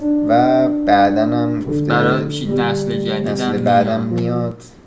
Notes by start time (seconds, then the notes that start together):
0.00 D4
1.67 D3
2.47 G3
4.09 F3